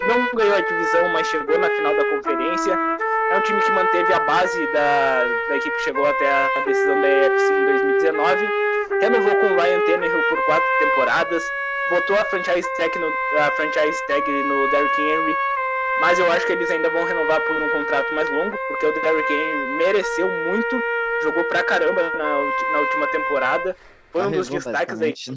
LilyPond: \new Staff \with { instrumentName = "trumpet" } { \time 4/4 \tempo 4 = 81 b'8 a'4. gis'4 e'4 | a'2 ais'2 | c''4 g'2 gis'4 | g'4 gis'8 ais'8 c''4 cis''4~ |
cis''4 c''2 cis''4~ | cis''4 c''4 ais'2~ | ais'4 c''2 ais'4~ | ais'2 c''2 | }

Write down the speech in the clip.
Não ganhou a divisão, mas chegou na final da conferência. É um time que manteve a base da, da equipe que chegou até a decisão da EFC em 2019. Renovou com o Ryan Tannehill por quatro temporadas. Botou a franchise tag no, a franchise tag no Derrick Henry. Mas eu acho que eles ainda vão renovar por um contrato mais longo, porque o Derrick Henry mereceu muito. Jogou pra caramba na, na última temporada foi um dos destaques da equipe.